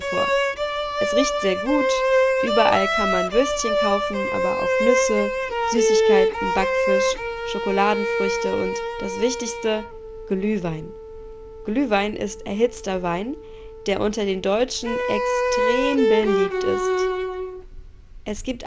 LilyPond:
\new Staff \with { instrumentName = "violin" } { \time 4/4 \tempo 4 = 109 cis''4 d''2 c''4~ | c''8 d''8 e''4 d''4. c''8~ | c''2 ais'8 a'4 ais'8 | c''4 ais'2.~ |
ais'2 a'2~ | a'1~ | a'2. b'4~ | b'4 a'8 g'8 fis'2 | }